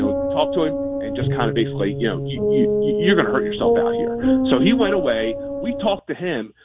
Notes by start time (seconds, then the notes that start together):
0.00 C#4
1.21 C#3
2.36 G#3
3.61 A#3
4.22 C4
4.79 C#4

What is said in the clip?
know, talk to him and just kind of basically, you know, you, you, you're going to hurt yourself out here. So he went away. We talked to him.